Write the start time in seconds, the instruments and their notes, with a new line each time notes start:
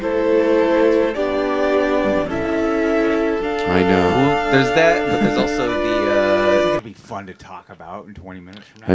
0.00 cello A3, viola E4, violin A4 C5
1.14 cello B3, viola D4, violin G4 D5
2.26 cello C#4, viola E4, violin A4 E5
3.41 cello D4, viola D4, violin F5
5.67 viola F4, violin B4 D5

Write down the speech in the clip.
and none of them answer the phone. Mhm. Well, now, now what do I do? I know. Well, there's that, but there's also the. This Uh, isn't gonna be fun to talk about in 20 minutes from now.